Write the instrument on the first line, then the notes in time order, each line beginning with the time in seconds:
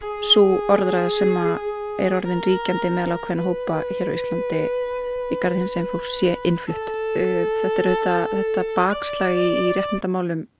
violin
0.01 G#4
2.23 A#4
3.34 B4
6.66 A4
8.90 D5